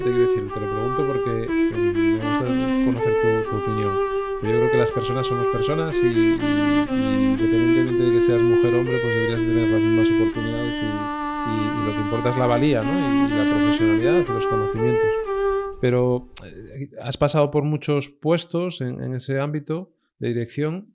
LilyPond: \new Staff \with { instrumentName = "viola" } { \time 4/4 \tempo 4 = 122 fis'4 g'2 e'8 f'8 | e'8 d'8 c'4 a'4 g'4~ | g'4 a'4 g'2 | f'8 e'8 d'4 c'4 e'4 |
f'2 ais'4 e'4~ | e'4 d'2.~ | d'2 cis'4 d'4 | e'8 f'8 g'4 a'4 g'4 | }